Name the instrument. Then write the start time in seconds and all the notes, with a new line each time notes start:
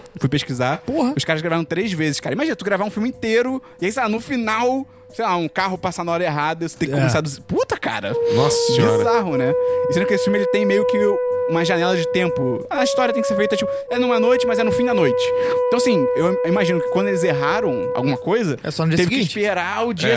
horn
0.00 B4
8.10 A#4
9.29 B4
12.72 C#5
13.88 B4